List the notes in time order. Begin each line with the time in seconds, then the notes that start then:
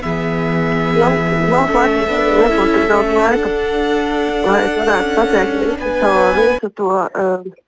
0.00 E3 B3 G#4 E5
1.65 A3 C#4 A4
2.06 B3 D4
2.48 C#4 E4
2.90 A3 C#4
3.31 D4 F#5
4.97 C#4
5.78 B3 B4 G#5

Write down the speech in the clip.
Nu, mums laikam šodien nebūs tik daudz laika, lai es varētu pateikt visu to, visu to uh,